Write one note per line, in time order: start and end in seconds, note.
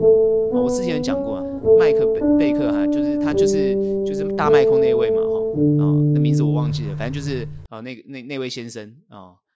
0.00 0.51 A3
0.51 1.07 B3
1.07 1.62 C#4
1.64 2.20 A3
2.20 3.31 D4
3.32 4.43 G3
4.43 5.54 A3
5.54 6.65 D3